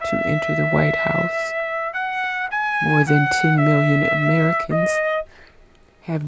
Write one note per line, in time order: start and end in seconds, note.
0.00 1.93 E5
1.93 2.48 F#5
2.50 3.06 G#5
3.06 3.57 F#5
3.57 4.68 E5
4.70 5.25 D#5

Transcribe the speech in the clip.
to enter the White House. More than 10 million Americans have